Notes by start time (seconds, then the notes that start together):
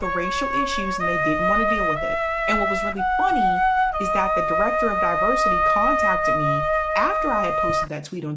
0.01 C#5
0.99 D#5
1.96 E5
2.96 F#5
3.92 D#5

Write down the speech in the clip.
the racial issues and they didn't want to deal with it. And what was really funny is that the director of diversity contacted me after I had posted that tweet on